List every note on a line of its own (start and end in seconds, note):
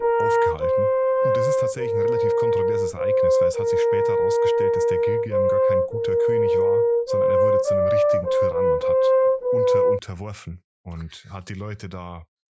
0.00 0.56 A#4
0.59 1.76 C5
1.77 2.94 A#4
2.96 3.54 C5
3.54 5.30 A#4
5.30 5.89 C5
5.90 7.07 A#4
7.07 7.64 C5
7.64 8.23 D5
8.24 8.52 C5
8.52 8.79 B4
8.79 9.38 C5
9.41 9.99 B4